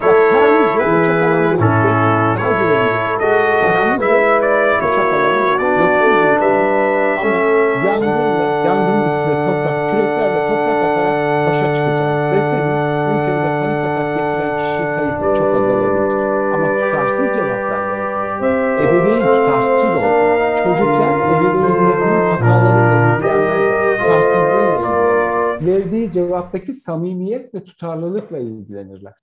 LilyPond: <<
  \new Staff \with { instrumentName = "trumpet" } { \time 4/4 \tempo 4 = 75 cis''4 b'4 a'4 cis''4 | dis''4 e''8 d''8 cis''4 d''4 | e''2 fis''2~ | fis''1~ |
fis''2. d''4~ | d''2. e''4 | f''2. c''4 | ais'4 dis''2 d''4 | }
  \new Staff \with { instrumentName = "horn" } { \time 4/4 a'4 gis'4 e'4 a'4~ | a'4 b'4 fis'2 | b'4 a'2.~ | a'1~ |
a'2. b'4~ | b'2. c''4~ | c''4 ais'2 a'4 | f'4 ais'4 c''4 ais'4 | }
  \new Staff \with { instrumentName = "trombone" } { \time 4/4 e'2 cis'4 e'4 | fis'4 e'2 d'4~ | d'4 cis'4 d'2~ | d'1~ |
d'1~ | d'4 g'2. | c'4 d'8 dis'8 f'4. dis'8 | d'4 g'4 f'2 | }
  \new Staff \with { instrumentName = "tuba" } { \time 4/4 a4 e4 a,4 a4 | gis8 fis8 gis4 ais4 b8 a8 | g4 a4 d2~ | d1~ |
d2. g4~ | g2. c'8 ais8 | a4 ais4 d8 dis8 f4 | ais,4 g4 a4 ais4 | }
>>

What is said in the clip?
Ya paramız yok, uçak alamıyoruz deseniz daha güvenilir olur. Paramız yok, uçak alamıyoruz. Yoksul bir ülkeyiz ama yangınla, yangının üstüne toprak, küreklerle toprak atarak başa çıkacağız deseniz ülkede panik atak geçiren kişi sayısı çok azalabilir. Ama tutarsız cevaplar verdiğinizde, ebeveyn tutarsız olduğunda, çocuklar ebeveynlerinin hatalarıyla ilgilenmezler, tutarsızlığıyla ilgilenirler. Verdiği cevaptaki samimiyet ve tutarlılıkla ilgilenirler.